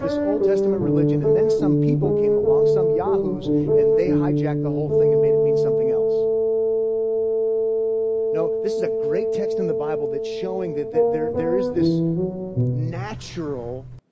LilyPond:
\new Staff \with { instrumentName = "tuba" } { \time 4/4 \tempo 4 = 148 d'4 g4 d4 a4 | d4 gis4 a4. g8 | fis8 d8 a4 d2 | a1~ |
a1~ | a1~ | a2. ais4 | b4 e4 fis4 b,4 | }